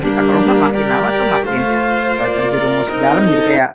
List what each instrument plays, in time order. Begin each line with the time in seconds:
0.00 double bass G3, cello A#3, violin D4, clarinet G4
0.72 cello G4, violin A#4, clarinet D5
1.44 double bass A3, cello F4, violin C5, clarinet F5
2.16 double bass A#3, clarinet D5
2.51 violin A#4
2.86 double bass C4, cello D#4, clarinet D#5
3.25 violin A4